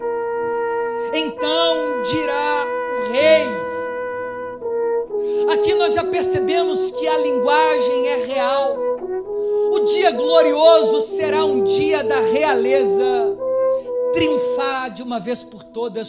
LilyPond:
\new Staff \with { instrumentName = "horn" } { \time 4/4 \tempo 4 = 130 ais'2. b'4~ | b'1~ | b'2 ais'4 gis'4~ | gis'4 fis'2 b'4~ |
b'2 cis''4 b'8 fis'8 | gis'2 b'4 a'4 | g'2 a'4 g'4~ | g'4 c''4 b'2 | }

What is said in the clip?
Então dirá o rei. Aqui nós já percebemos que a linguagem é real. O dia glorioso será um dia da realeza triunfar de uma vez por todas